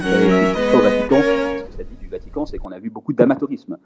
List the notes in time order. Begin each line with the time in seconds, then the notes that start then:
0.00 F#3 C#4 A#4 F#5
0.29 E5
0.53 G#3 B3 B4 D#5
1.09 A#3 C#4 A#4 C#5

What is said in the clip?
serait, qui existerait au Vatican. Ce que ça dit du Vatican, c'est qu'on a vu beaucoup d'amateurisme.